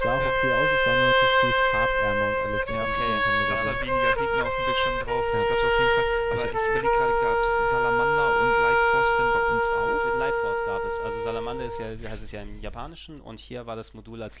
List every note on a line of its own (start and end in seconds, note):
0.00 2.66 C5
2.66 3.85 C#5
3.87 4.16 C5
4.16 4.44 A#4
4.44 5.03 C5
5.07 6.53 A#4
6.53 6.83 A4
6.83 11.88 A#4